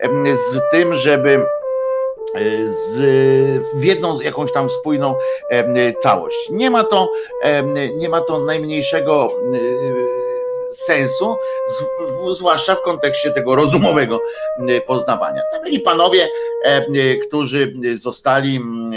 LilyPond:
\new Staff \with { instrumentName = "horn" } { \time 4/4 \tempo 4 = 111 b'4 d''8 c''8 d''4 c''4 | a'1 | b'4 c''4 d''4 c''8 ais'8 | a'4. b'8 c''8 b'4. |
cis''4 b'2. | c''2. ais'8 c''8 | d''4 dis''8 f''8 ais'8 dis''8 c''8 d''8 | dis''4 ais'2~ ais'8 gis'8 | }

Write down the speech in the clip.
z tym, żeby z, w jedną jakąś tam spójną całość. Nie ma to, nie ma to najmniejszego sensu, zwłaszcza w kontekście tego rozumowego poznawania. To byli panowie, którzy zostali,